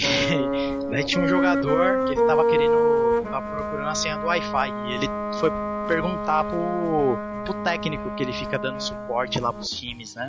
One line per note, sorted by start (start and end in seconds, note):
0.00 1.07 C#3
1.11 1.64 C#4
1.65 2.15 C4
2.15 3.22 A#3
3.23 9.66 G#3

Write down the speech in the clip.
E daí tinha um jogador que ele tava querendo, tava procurando a senha do Wi-Fi, e ele foi perguntar pro, pro técnico que ele fica dando suporte lá pros times, né?